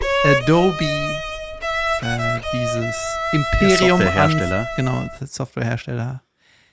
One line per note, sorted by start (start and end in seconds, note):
0.02 0.40 C#5
0.40 1.60 D#5
1.61 2.01 E5
2.02 2.18 F#5
2.18 2.38 E5
2.43 2.80 D#5
2.80 5.19 E5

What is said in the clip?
Adobe, äh, dieses Imperium Der Softwarehersteller. An, genau, ist Softwarehersteller.